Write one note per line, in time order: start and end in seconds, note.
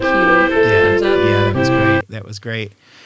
0.00 0.24 C4
0.00 0.75 E4
0.00 0.50 G4
0.00 1.00 C5
0.25 0.51 B3
0.50 1.04 A3
0.50 1.01 A4
0.77 1.54 F4
1.01 1.53 G3
1.01 1.53 B4
1.01 1.51 D5
1.53 2.01 C3
1.53 2.01 E4
1.53 2.01 G4
1.53 2.01 C5